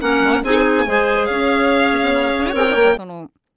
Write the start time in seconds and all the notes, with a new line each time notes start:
0.00 A#3 C#4 A#4 F#5
0.43 C4 D#4 G#4 G#5
0.86 G#3 G#4 C5
1.25 C#4 C#5 F5
2.52 C4 A#4 G5
2.75 A#3